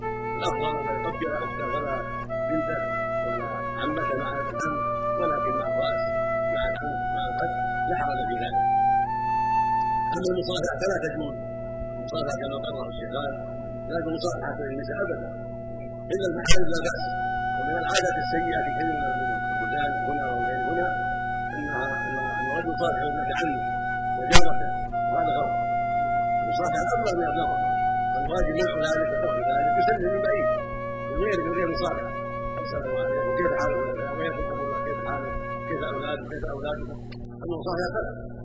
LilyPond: \new Staff \with { instrumentName = "flute" } { \time 4/4 \tempo 4 = 53 a'4 cis''4 e''4 cis''4 | d''4 e''4 fis''4. g''8 | a''4 e''2.~ | e''2. fis''4~ |
fis''2. gis''4 | fis''2 f''2 | fis''4 dis''4 f''8 dis''8 cis''4~ | cis''4 c''4 cis''2 | }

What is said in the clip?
الافضل ان لا يقبل اخته ولا بنته ولا عمته مع الام ولكن مع الراس مع الام مع القد لا حرج في ذلك اما المصافحه فلا تجوز. المصافحه كما قرر الشيخان لا مصافحه النساء ابدا. الا المحارم لا بأس ومن العادات السيئة في كثير من البلدان هنا وغير هنا انها ان الرجل يصافح ابنه عمه وجارته وهذا غلط المصافحه افضل من النظر فالواجب منع ذلك وترك ذلك. يسلم من بعيد. من غير من غير مصافحه السلام عليكم. كيف حالك ويتقول كيف حالك؟ كيف أولادك؟ كيف أولادك؟ المصافحه فلا